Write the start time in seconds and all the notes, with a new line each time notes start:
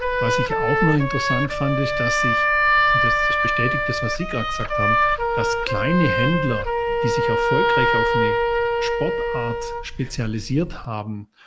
0.00 B4
0.49 A4
0.98 C#5
1.49 D5
4.18 D#5
4.69 D5
5.18 A#4
5.67 C5
6.65 A#4